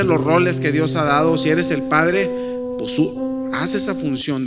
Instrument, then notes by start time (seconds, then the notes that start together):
tuba
0.00 C3
1.05 C4
2.10 B3
3.15 C4